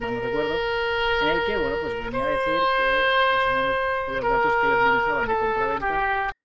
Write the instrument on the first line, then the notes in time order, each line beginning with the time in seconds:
oboe
0.00 A#4
2.12 C5
4.22 A#4
5.27 A4
5.80 G4